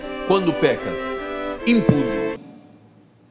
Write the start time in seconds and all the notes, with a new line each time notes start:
0.00 C4 D4 G4 D5
0.39 B3
0.78 C4 E5
1.19 B3 D4
1.57 A3 E4 A4 C5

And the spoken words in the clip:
quando peca. Impune.